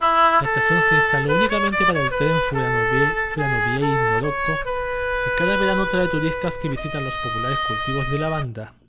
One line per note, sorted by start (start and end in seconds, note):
0.01 0.43 E4
0.44 1.28 A4
1.28 1.49 B4
1.49 1.70 C#5
1.72 1.93 D5
1.94 2.10 C#5
2.10 2.53 B4
2.54 3.37 A4
3.37 3.79 G#4
3.81 4.22 A4
4.22 4.65 C#5
4.65 6.76 B4
6.76 8.45 D#5